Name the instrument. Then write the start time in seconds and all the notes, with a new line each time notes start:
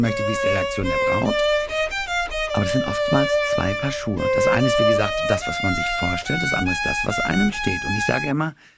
violin
0.05 C#5
0.83 C5
1.25 D5
1.68 D#5
1.90 G5
2.07 F5
2.30 D#5
2.49 D5
4.17 C5
4.59 D5
4.98 D#5
5.40 F5
6.24 F#5
6.65 G#5
7.09 F5
7.30 F#5
7.52 G#5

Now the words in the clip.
möchte, wie ist die Reaktion der Braut. Aber das sind oftmals zwei Paar Schuhe. Das eine ist, wie gesagt, das, was man sich vorstellt, das andere ist das, was einem steht. Und ich sage immer,